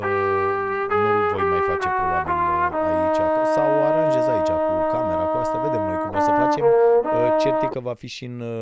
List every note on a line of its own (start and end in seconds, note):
0.02 0.89 G4
0.89 1.35 G#4
1.37 1.80 G4
1.80 2.26 F#4
2.27 2.71 F4
2.71 6.12 D#4
6.14 6.59 D4
6.59 7.03 A#3
7.03 7.71 D#4